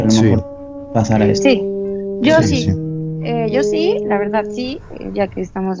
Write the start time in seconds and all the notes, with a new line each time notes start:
0.00 C#4
1.16 G3
2.33 D#3
3.47 G#3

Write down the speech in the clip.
a lo mejor pasara esto. Sí, yo sí, eh, yo sí, la verdad sí, eh, ya que estamos